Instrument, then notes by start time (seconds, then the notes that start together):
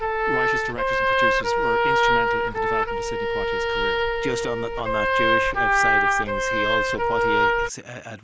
oboe
0.00 A4
0.77 C5
1.43 A#4
2.53 A4
2.86 A#4
4.84 C5
5.54 G4
6.26 C5
6.98 A#4